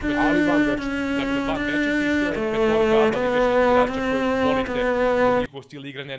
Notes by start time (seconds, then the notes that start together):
0.01 D4
0.78 C#4
1.55 D4
2.35 A3
3.13 B3
3.87 C4
4.66 B3